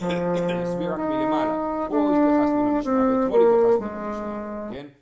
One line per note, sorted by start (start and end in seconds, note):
0.00 0.95 F3
0.95 1.90 D#4
1.90 2.84 D4
2.84 3.31 C4
3.31 3.78 A#3
3.78 4.74 G#3